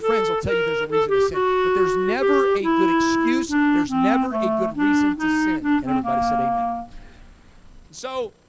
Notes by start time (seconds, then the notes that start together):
0.00 A4
0.45 A#4
0.89 A4
1.08 G4
1.31 F#4
2.18 G4
2.60 E4
3.47 D4
3.87 C4
4.29 A3
4.75 D4
5.16 D#4
5.60 D4
5.82 C4
6.02 A#3